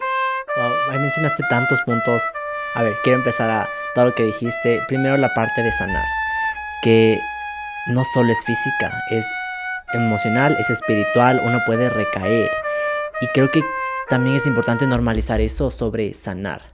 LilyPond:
\new Staff \with { instrumentName = "trumpet" } { \time 4/4 \tempo 4 = 128 c''4 d''4 e''4 f''4 | e''4 d''2.~ | d''4. e''4 fis''4 gis''8~ | gis''8 a''4. gis''2~ |
gis''4 ais''4 gis''4 fis''4~ | fis''4 f''2 dis''4 | f''4 d''4 dis''4 d''4 | dis''8 d''8 c''4 ais'2 | }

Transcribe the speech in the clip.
Wow, ahí mencionaste tantos puntos. A ver, quiero empezar a todo lo que dijiste. Primero la parte de sanar, que no solo es física, es emocional, es espiritual, uno puede recaer. Y creo que también es importante normalizar eso sobre sanar.